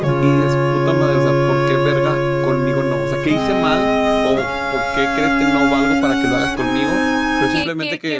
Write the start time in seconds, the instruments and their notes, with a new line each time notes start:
0.00 double bass C#3, clarinet F4, violin G#4 C#5
3.28 double bass G#3, clarinet C4, violin D#5
4.37 double bass C#4, clarinet C#4, violin F5
6.01 violin F#5
6.55 double bass C4, clarinet D#4, violin G#5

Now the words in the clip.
y dices, puta madre, o sea, ¿por qué verga conmigo no? O sea, ¿qué hice mal? ¿O por qué crees que no valgo para que lo hagas conmigo? Pero ¿Qué, simplemente qué- que...